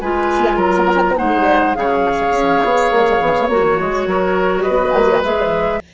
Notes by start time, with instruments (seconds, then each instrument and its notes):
0.00 bassoon G#3, clarinet F4, oboe B4, flute G#5
0.56 bassoon F#3, oboe A#4, flute A#5
1.17 bassoon G#3, clarinet D#4, oboe C5, flute F#5
1.74 bassoon C#3, clarinet G#4, oboe C#5, flute F5
2.31 bassoon C#4
2.63 bassoon B3
2.90 bassoon A#3
3.21 bassoon B3
3.47 bassoon A#3, clarinet F#4, flute C#5
3.80 bassoon G#3
4.06 bassoon F#3, oboe A#4
4.62 oboe B4, flute D#5
4.68 bassoon B3
4.93 bassoon A#3
5.24 bassoon G#3, clarinet G#4, flute E5